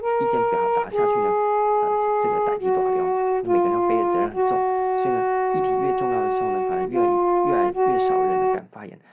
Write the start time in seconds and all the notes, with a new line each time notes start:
0.00 A#4
0.91 G#4
2.58 F#4
3.42 F4
4.31 F#4
6.88 F4
7.71 F#4